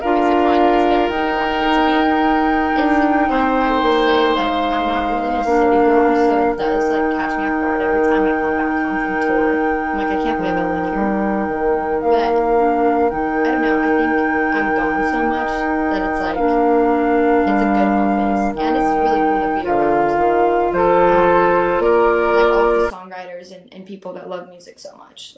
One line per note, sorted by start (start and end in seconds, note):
0.00 1.09 D4
0.00 1.12 F4
0.00 3.28 A#4
0.00 1.08 F5
1.08 2.72 D#4
1.08 5.46 D#4
1.08 4.36 G5
2.76 3.28 D4
3.28 3.82 C4
3.28 5.46 C5
3.82 4.36 A#3
4.36 5.44 G#3
4.36 6.54 F5
5.44 6.53 A#3
5.44 6.55 D4
5.44 20.73 A#4
6.55 10.37 D#3
6.55 12.57 D#4
6.55 12.01 G5
10.37 10.92 F3
10.95 11.47 G3
11.47 12.02 D#3
12.01 13.12 A#3
12.01 13.09 F5
12.57 13.09 D4
13.09 15.29 D#3
13.09 16.37 D#4
13.09 16.34 G5
15.29 16.37 D#4
16.34 17.44 A#3
16.34 18.55 D4
16.34 18.52 F5
17.44 18.53 G3
18.53 19.62 D#3
18.53 19.61 D#4
18.53 19.64 G5
19.61 20.16 D3
19.61 22.88 F4
19.61 20.73 F5
20.16 20.71 D#3
20.72 21.78 F3
20.72 21.83 A4
20.72 21.80 C5
21.78 22.87 A#3
21.78 22.90 A#4
21.78 22.90 D5